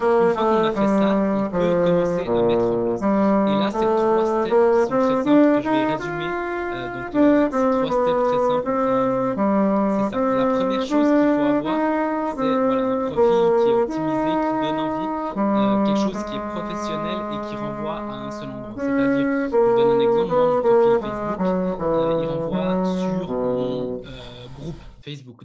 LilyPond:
\new Staff \with { instrumentName = "bassoon" } { \time 4/4 \tempo 4 = 80 ais8 a8 g4 f4 ais,4 | g4 a4 ais8 c'8 d'8 dis'8 | f'4. d'8 c'8 b4 c'8~ | c'8 g4 c'4 d'4 dis'8~ |
dis'8 c'4 ais4 dis'4.~ | dis'8 g4 gis2~ gis8~ | gis4 cis'4 ais4 b8 ais8 | gis8 fis8 e4 fis4 b,4 | }